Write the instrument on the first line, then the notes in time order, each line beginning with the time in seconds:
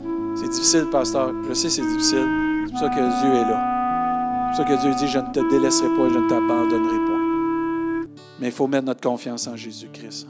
clarinet
0.00 E4
1.77 D#4
2.71 B3
5.36 E4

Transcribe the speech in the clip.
C'est difficile, pasteur. Je sais c'est difficile. C'est pour ça que Dieu est là. C'est pour ça que Dieu dit, je ne te délaisserai point, je ne t'abandonnerai point. Mais il faut mettre notre confiance en Jésus-Christ.